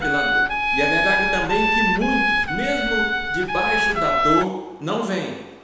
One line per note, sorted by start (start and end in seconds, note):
0.00 0.49 F#5
0.49 1.48 G#5
1.48 1.98 A5
2.01 2.47 G#5
2.47 3.46 F#5
3.47 3.95 G#5
3.95 4.44 E5